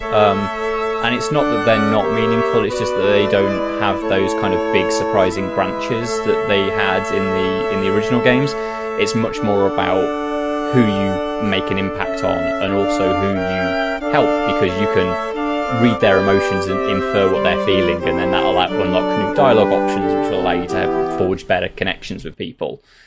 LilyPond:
<<
  \new Staff \with { instrumentName = "violin" } { \time 4/4 \tempo 4 = 90 e''2 fis''4 e''4 | d''2 cis''2 | e''1~ | e''2 fis''2~ |
fis''2 e''4 f''4 | g''4 f''4 e''4 f''4 | g''4 e''4 d''4 c''4 | d''4 b'4 a'4 g'4 | }
  \new Staff \with { instrumentName = "flute" } { \time 4/4 cis''2 d''4 cis''4 | b'2 a'2 | b'4 cis''2.~ | cis''2 d''2~ |
d''2 e''4 d''4 | e''4 d''4 cis''4 d''4~ | d''4. c''4 b'8 g'4 | a'4 g'4. fis'8 e'4 | }
  \new Staff \with { instrumentName = "clarinet" } { \time 4/4 a'2. g'4 | fis'4 e'2.~ | e'4 a'2.~ | a'1~ |
a'1 | ais'4 a'2. | g'2~ g'8 f'8 e'4 | d'2~ d'8 c'8 b4 | }
  \new Staff \with { instrumentName = "bassoon" } { \time 4/4 a2 d'8 cis'8 ais4 | b8 a8 gis4 a2 | gis4 a2.~ | a2 d'2~ |
d'2 cis'4 d'4 | cis'4 d'4 a4 d'8 c'8 | b4 c'4 g4 c4 | fis4 g4 d4 e4 | }
>>